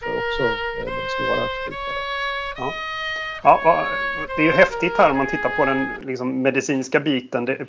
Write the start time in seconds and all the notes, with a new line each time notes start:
0.01 A#4
0.86 C5
1.71 C#5
2.55 D#5
3.43 C#5
4.28 C5
4.70 A#4
5.13 G#4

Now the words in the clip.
för också eh, de svårast sjuka. Då. Ja. Ja, det är ju häftigt här om man tittar på den liksom, medicinska biten.